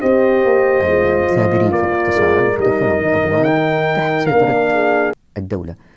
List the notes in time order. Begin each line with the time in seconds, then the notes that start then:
0.00 C4 G4 C5 D#5
0.44 A#3
0.85 G#3 F4
1.29 F3
1.70 A#3 A#4 D5
2.14 G#3
2.56 G3 D#4 D#5
3.00 D#3
3.43 G5
4.26 A#3 D4 F5
4.72 G#4